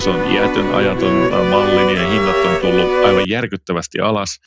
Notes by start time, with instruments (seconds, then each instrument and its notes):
0.00 cello B3, viola D4, violin F#4 B4
0.66 cello B2
0.96 viola E4, violin C#5
1.30 cello B3, viola F#4, violin B4 D5
1.96 cello A#3, viola G4, violin C#5 E5
2.60 cello B3, viola F#4, violin B4 D5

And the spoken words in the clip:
Se on iätön, ajaton malli, niiden hinnat on tullut aivan järkyttävästi alas.